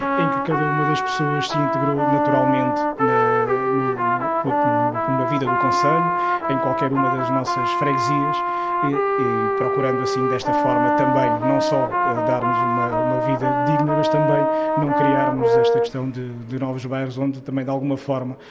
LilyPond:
\new Staff \with { instrumentName = "trombone" } { \time 4/4 \tempo 4 = 121 cis'4 fis'2 e'4 | d'2 a'4 g'4 | f'8 e'8 d'4 e'4 f'4~ | f'4 e'4 f'8 e'8 f'4~ |
f'2 g'2~ | g'4 d'2 dis'4 | f'8 dis'8 f'4 dis'4 d'4 | dis'2 d'4 ais4 | }